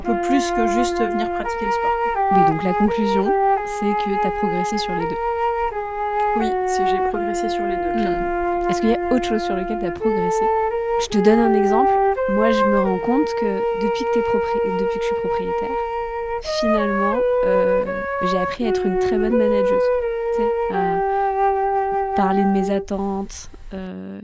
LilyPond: \new Staff \with { instrumentName = "flute" } { \time 4/4 \tempo 4 = 84 f'2 ais'4 g'8 gis'8 | ais'8 g'8 gis'2 ais'4 | gis'4 fis'4 f'2~ | f'2 a'4 ais'8 gis'8 |
g'4 c''4 ais'2~ | ais'2. dis''8 cis''8 | b'4 cis''4 fis'4 b'4 | ais'4 g'2. | }